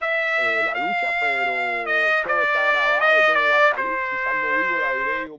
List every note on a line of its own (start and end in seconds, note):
0.01 0.74 E5
0.74 1.86 F5
1.86 2.23 D#5
2.28 3.00 D5
3.00 3.35 D#5
3.35 3.72 D5
3.77 5.27 C5